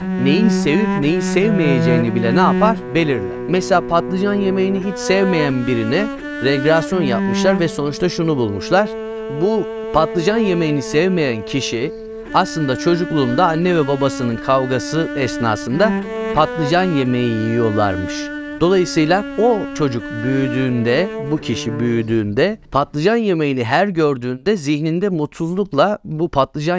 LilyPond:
\new Staff \with { instrumentName = "cello" } { \time 4/4 \tempo 4 = 87 fis4 g8 fis8 e4 fis4 | b,2. b4 | cis'4 d'4 g4 a4~ | a1~ |
a4.~ a16 d'2 cis'16~ | cis'8. d'2 g8 a8 b16~ | b16 cis'8 d'2~ d'16 cis'4~ | cis'4 d'4 a4 d4 | }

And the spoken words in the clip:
neyin sevip neyin sevmeyeceğini bile ne yapar? Belirler. Mesela patlıcan yemeğini hiç sevmeyen birine regresyon yapmışlar ve sonuçta şunu bulmuşlar. Bu patlıcan yemeğini sevmeyen kişi aslında çocukluğunda anne ve babasının kavgası esnasında patlıcan yemeği yiyorlarmış. Dolayısıyla o çocuk büyüdüğünde, bu kişi büyüdüğünde patlıcan yemeğini her gördüğünde zihninde mutsuzlukla bu patlıcan